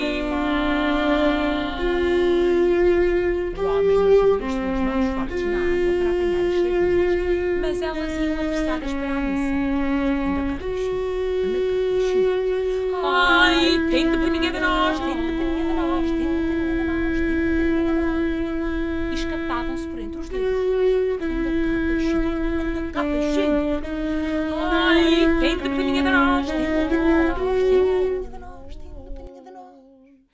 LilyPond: \new Staff \with { instrumentName = "viola" } { \time 4/4 \tempo 4 = 68 d'2 f'2 | g'4 c'4 f'2~ | f'4 dis'4 cis'2 | fis'2. e'4~ |
e'8 dis'8 e'2.~ | e'2. fis'4 | e'2 d'4 dis'4 | e'4 cis'4 dis'8 e'8 fis'4 | }